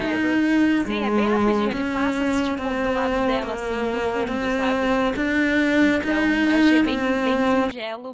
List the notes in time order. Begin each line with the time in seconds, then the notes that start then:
0.00 D#4
0.86 G#3
1.72 C#4
2.58 C4
3.42 A#3
4.27 C4
5.15 D4
6.03 D#4
6.85 C4